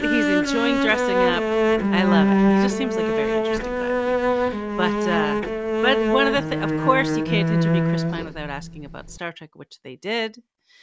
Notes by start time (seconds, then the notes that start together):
0.00 D4
0.44 C#4
0.90 B3
1.33 A3
1.81 G3
2.69 A3
3.60 B3
4.52 G#3
5.45 A3
6.36 D#3
7.26 E3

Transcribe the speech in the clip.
Good. He's enjoying dressing up. I love it. He just seems like a very interesting guy to me. But uh but one of the th- of course you can't interview Chris Pine without asking about Star Trek, which they did.